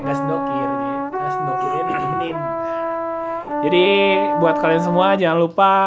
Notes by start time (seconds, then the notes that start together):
0.00 C#4
1.12 F#4
2.30 E4
3.48 D4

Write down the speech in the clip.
Nggak sendokir, jadi kalau sendokirnya ditemenin. Nah, jadi buat kalian semua jangan lupa